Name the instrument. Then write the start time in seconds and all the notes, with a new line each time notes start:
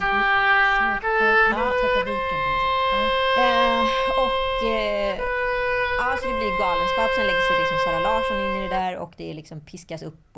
oboe
0.00 G4
1.03 A4
1.56 B4
2.05 C5
5.18 B4
6.21 C5